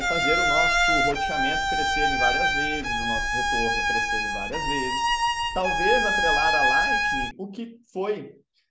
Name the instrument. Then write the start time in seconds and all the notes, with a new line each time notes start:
violin
0.00 F5
1.14 G5
2.83 G#5
4.52 A#5
5.64 G#5